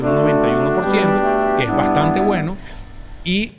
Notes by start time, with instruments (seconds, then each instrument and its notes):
0.00 bassoon D3, clarinet A3, oboe D4, flute F#4
0.81 bassoon B2, clarinet G3, flute G4
1.20 clarinet A3
1.65 bassoon G2, clarinet B3, flute E4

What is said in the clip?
un 91%, que es bastante bueno. Y